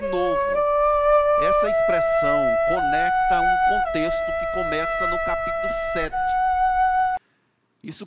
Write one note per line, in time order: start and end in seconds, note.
0.00 0.54 C#5
0.54 1.65 D5
1.65 2.76 E5
2.76 3.84 F#5
3.84 6.07 E5
6.10 7.17 F#5